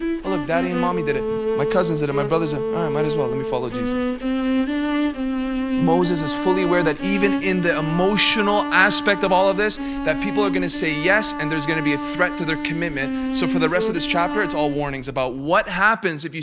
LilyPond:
\new Staff \with { instrumentName = "viola" } { \time 4/4 \tempo 4 = 129 e'8 d'8 c'8 b8 a2~ | a8 gis8 a2. | b4 c'4 d'4 c'4~ | c'4 d'2 cis'4 |
d'1~ | d'4 cis'2 d'4~ | d'1 | c'4. a8 d'2 | }